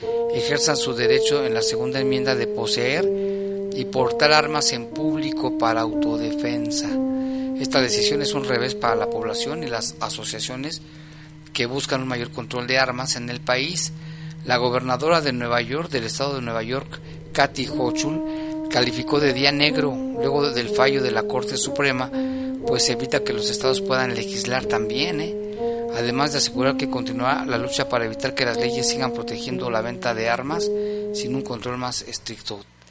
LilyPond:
\new Staff \with { instrumentName = "tuba" } { \time 4/4 \tempo 4 = 61 ais4 a4 gis4 g4 | ais4 dis'4 d'4 c'4 | gis4 ais4 dis2~ | dis1~ |
dis2 dis'4. cis'8 | c'8 ais8 gis4 cis'8 c'8 ais8 gis8 | g4 gis4 ais4 c'4 | cis'4 ais4 fis4 gis4 | }